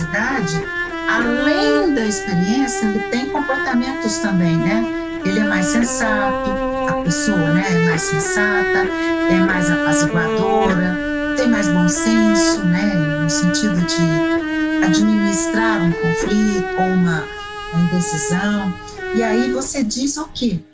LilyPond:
\new Staff \with { instrumentName = "cello" } { \time 4/4 \tempo 4 = 98 f'8 g'8 f'8 e'8 d'4 g'4~ | g'4. f'8 e'2~ | e'8 d'4 c'2 d'8~ | d'8 a'8 g'8 fis'4 e'4 d'8~ |
d'8 a4 d'2 e'8~ | e'8 d'2 e'4 dis'8~ | dis'8 e'4. a'8 fis'4. | gis'2. fis'4 | }